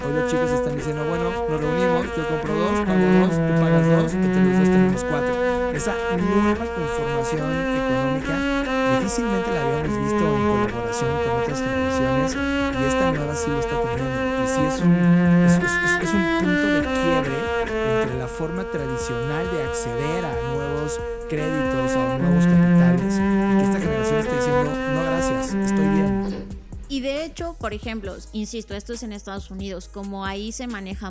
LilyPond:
\new Staff \with { instrumentName = "cello" } { \time 4/4 \tempo 4 = 73 b4 ais4 b8 ais8 gis8 fis8 | e4 fis4 b4 ais8 gis8 | ais4 c'4 cis'8 c'8 ais4 | gis4 ais4 c'4 cis'8 c'8 |
ais4 c'4 f4 f'8 e'8 | d'8 c'8 ais8 a8 ais2~ | ais2 c'4 f4 | g4 a8 b8 c'4 g4 | }